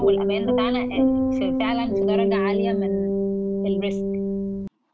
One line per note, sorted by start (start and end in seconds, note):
0.00 0.46 G3
0.46 0.92 B3
0.95 1.89 C4
1.89 4.67 G3